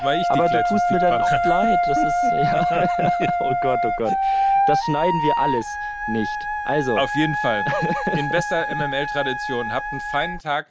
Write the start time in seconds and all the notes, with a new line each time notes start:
0.00 F5
4.03 G5
4.80 A#5
5.59 G#5